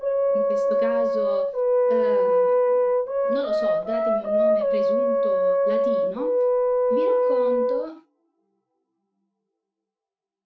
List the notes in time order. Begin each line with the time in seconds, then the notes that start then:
0.00 C#5
1.53 B4
3.07 C#5
3.43 D#5
3.85 E5
4.24 D#5
4.60 C#5
6.16 B4